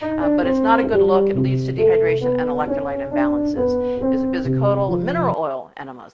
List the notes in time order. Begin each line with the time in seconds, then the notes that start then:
0.01 D#4
0.20 D4
0.43 C4
0.92 G3
1.34 C3
1.77 A3
2.21 B3
2.67 C#4
3.11 D4
3.56 B3
4.01 C4
4.44 C3
4.88 F3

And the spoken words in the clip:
uh, but it's not a good look. It leads to dehydration and electrolyte imbalances. There's a bisacodyl mineral oil enemas.